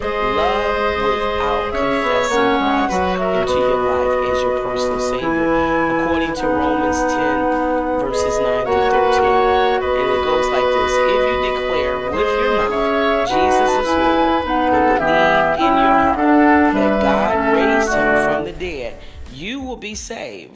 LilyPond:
<<
  \new Staff \with { instrumentName = "flute" } { \time 4/4 \tempo 4 = 104 dis''2. e''4 | fis''4. e''8 dis''2~ | dis''4 gis''2 fis''4~ | fis''2 dis''4 fis''4~ |
fis''4 dis''2.~ | dis''2 e''4 fis''8. a''16 | gis''4 fis''4 e''4 g''4 | fis''4 e''2 d''4 | }
  \new Staff \with { instrumentName = "oboe" } { \time 4/4 c''2. cis''4~ | cis''4 b'8 ais'8 b'2~ | b'1~ | b'2. cis''8 b'8 |
cis''4 b'2.~ | b'4 c''4 cis''4 b'4~ | b'4. a'8 g'4 e'4 | a'4 b'4 a'8 g'8 fis'4 | }
  \new Staff \with { instrumentName = "clarinet" } { \time 4/4 gis'1 | cis'4 fis'2.~ | fis'4 e'2 dis'4~ | dis'2 gis'4 fis'4~ |
fis'1~ | fis'4 gis'2 fis'4 | e'4 dis'4 b4 e'4 | d'4. cis'16 b16 cis'4 a4 | }
  \new Staff \with { instrumentName = "bassoon" } { \time 4/4 gis2. cis'8 b8 | ais8 gis8 fis4 b2 | b,4 e2 b4~ | b2. ais4~ |
ais4 b2.~ | b4 gis4 cis'4 dis'4 | e'4 b4 e4 cis'4 | d'4 g4 a4 d4 | }
>>